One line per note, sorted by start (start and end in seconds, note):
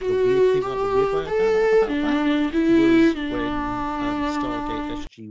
0.01 0.61 F#4
0.61 1.24 G4
1.26 1.88 A4
1.88 2.51 D4
2.52 3.14 E4
3.14 5.04 D4